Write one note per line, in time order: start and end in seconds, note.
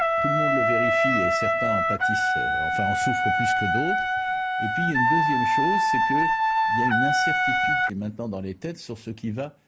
0.00 1.97 E5
1.99 4.94 F#5
4.94 6.90 A5
6.90 7.88 F#5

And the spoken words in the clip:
tout le monde le vérifie et certains en pâtissent, enfin en souffrent plus que d'autres. Et puis il y a une deuxième chose, c'est que il y a une incertitude qui est maintenant dans les têtes sur ce qui va